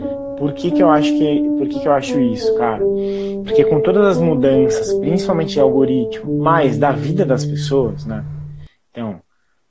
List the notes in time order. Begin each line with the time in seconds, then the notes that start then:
0.00 C#4
0.68 D4
1.72 C#4
2.07 B3
2.40 A3
2.77 G3
3.48 A3
4.13 B3
4.52 A3
4.86 G3
5.55 A3
6.24 D3